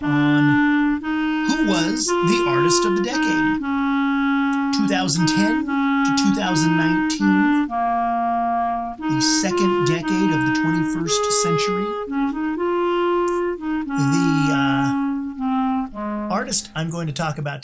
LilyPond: \new Staff \with { instrumentName = "clarinet" } { \time 4/4 \tempo 4 = 117 d'2 dis'2 | f'2 dis'4 cis'4~ | cis'2 dis'4 cis'4~ | cis'8 dis'4. d'4 ais4~ |
ais4. dis'4 f'4 dis'8~ | dis'4. gis'2 cis'8 | dis'8 f'2 dis'8 cis'4~ | cis'2 c'4 gis4 | }